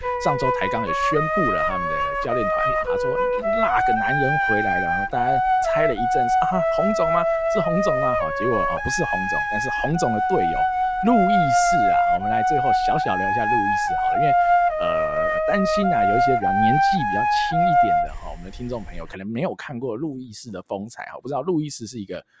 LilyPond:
\new Staff \with { instrumentName = "flute" } { \time 4/4 \tempo 4 = 106 b'4. cis''8 dis''4 cis''4 | dis''4 b'4 e''8 fis''8 g''4~ | g''4 fis''4 e''8 fis''4 e''8~ | e''4. dis''4 cis''4 gis''8~ |
gis''4. fis''2 f''8~ | f''4. fis''4. gis''4~ | gis''8 fis''8 f''4 dis''2 | f''4 g''4 gis''4 f''4 | }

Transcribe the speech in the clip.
上周台钢也宣布了他们的教练团嘛，他说那个男人回来了，大家猜了一阵啊，洪总吗？是洪总吗？好，结果哦，不是洪总，但是洪总的队友路易士啊，我们来最后小小聊一下路易士好了，因为。呃，担心啊，有一些比较年纪比较轻一点的哈，我们的听众朋友可能没有看过路易斯的风采哈，不知道路易斯是一个